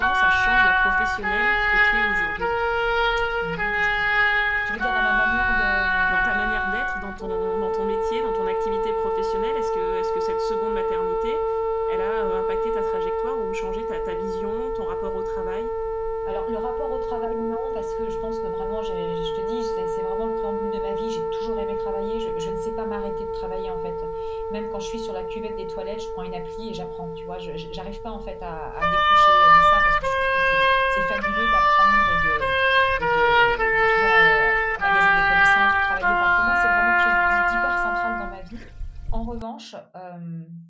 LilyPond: \new Staff \with { instrumentName = "oboe" } { \time 4/4 \tempo 4 = 50 fis'4 gis'4 ais'4 gis'4 | fis'2 a'2~ | a'1~ | a'1~ |
a'1~ | a'1 | d''4 c''4 d''4 c''8 ais'8 | a'4 g'4 f'2 | }